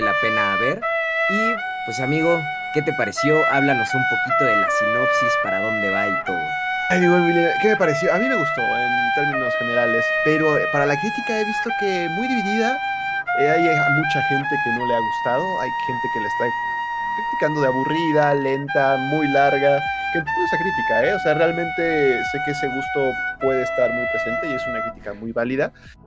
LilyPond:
\new Staff \with { instrumentName = "trumpet" } { \time 4/4 \tempo 4 = 77 d''4 e''4 fis''2 | e''8 fis''16 g''16 fis''8 e''8 d''4 e''4 | fis''4 g''4 e''4 g''4 | dis''2 gis''4 g''4~ |
g''4 f''4 g''8 gis''8 ais''4~ | ais''1 | g''2 a''4 fis''4~ | fis''2 e''2 | }